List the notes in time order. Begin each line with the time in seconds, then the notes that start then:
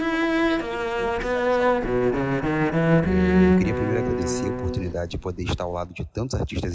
0.00 E4
0.60 A#3
1.22 B3
1.84 B2
2.12 C#3
2.42 D#3
2.72 E3
3.05 F#3
3.64 B2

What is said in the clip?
Então vamos ouvir aqui o César Salomão. É, eu queria primeiro agradecer a oportunidade de poder estar ao lado de tantos artistas